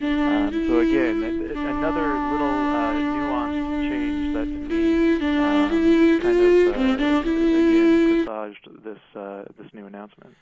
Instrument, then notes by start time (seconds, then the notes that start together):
viola
0.00 D4
0.51 E4
1.53 D4
4.70 E4
5.20 D4
5.69 E4
6.21 F4
6.75 C4
6.98 D4
7.24 E4